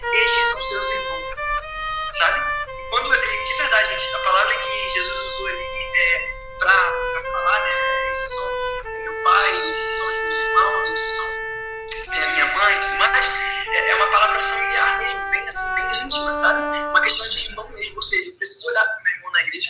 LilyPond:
\new Staff \with { instrumentName = "oboe" } { \time 4/4 \tempo 4 = 112 ais'4 c''4. d''8 dis''4 | d''4 c''2.~ | c''1~ | c''8 b'4 c''2 b'8~ |
b'8 a'2.~ a'8~ | a'2~ a'8 fis'4 g'8~ | g'4. a'4 g'4.~ | g'4 fis'4 d'2 | }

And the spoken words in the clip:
Estes são seus irmãos, sabe? Quando, de verdade, gente, a palavra que Jesus usou ali é, para falar, né, esses são é, meu pai, esses são os meus irmãos, esses são é, minha mãe, tudo mais, é, é, uma palavra familiar mesmo, bem assim, bem íntima, sabe? Uma questão de irmão mesmo, ou seja, eu preciso olhar para meu irmão na igreja